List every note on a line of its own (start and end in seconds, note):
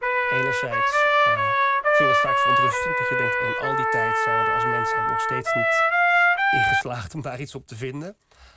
0.01 0.69 B4
0.70 0.92 C#5
0.92 1.36 D5
1.36 1.81 C#5
1.84 2.26 D5
2.26 2.71 C#5
2.72 3.62 B4
3.62 5.44 A4
5.45 5.90 E5
5.90 6.36 F5
6.37 6.81 G5